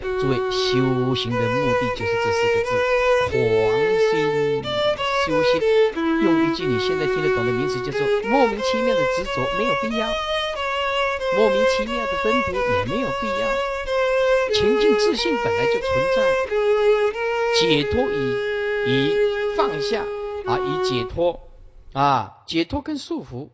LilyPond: \new Staff \with { instrumentName = "violin" } { \time 4/4 \tempo 4 = 91 fis'2 b'4 ais'4 | b'4 a'2 d''8 cis''8 | b'8 a'8 e'4 fis'2 | gis'8 ais'8 c''4 cis''4 dis''4 |
cis''4 c''4 cis''4 b'8 cis''8~ | cis''4 c''4 gis'4 ais'4 | c''4 gis'4 ais'4 gis'4~ | gis'2. fis'4 | }